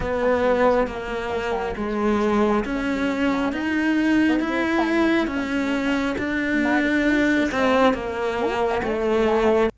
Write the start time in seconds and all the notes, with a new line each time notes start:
0.00 B3
0.87 A#3
1.76 G#3
2.64 C#4
3.52 D#4
4.40 E4
5.27 C#4
6.18 D4
7.51 C4
7.93 A#3
8.82 A3